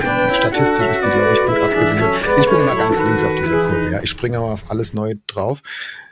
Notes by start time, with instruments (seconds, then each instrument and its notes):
0.00 tuba B3, cello D4, saxophone B4, trumpet G5
0.26 tuba C#4, cello E4
0.51 tuba D4, cello F#4, saxophone A4, trumpet F#5
0.77 tuba C#4, trumpet E5
1.01 tuba B3, saxophone B4, trumpet D5
1.22 tuba A3
1.47 tuba G#3, cello E4, trumpet E5
1.70 tuba E3, cello D4, saxophone G#4
1.98 tuba F#3, cello C#4, saxophone A4
2.21 tuba G#3, cello B3, saxophone B4, trumpet D5
2.45 tuba A3, cello C#4, trumpet C#5
2.60 cello D4
2.67 tuba F#3, cello E4, saxophone A4
2.95 tuba D#3, cello F#4, trumpet B4
3.42 tuba E3, cello E4, saxophone G#4
3.70 cello D#4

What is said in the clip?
Äh, statistisch ist die, glaube ich, gut abgesichert. Ich bin immer ganz links auf dieser Kurve. Ja. Ich springe immer auf alles neu drauf.